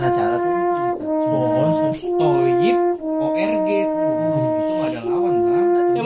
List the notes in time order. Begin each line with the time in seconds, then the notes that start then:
0.00 F4
1.00 D#4
2.02 F4
2.98 D#4
5.03 F4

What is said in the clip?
acara tadi 50 juta. sponsor Toyib ORG. Uh, itu gak ada lawan bang. Yang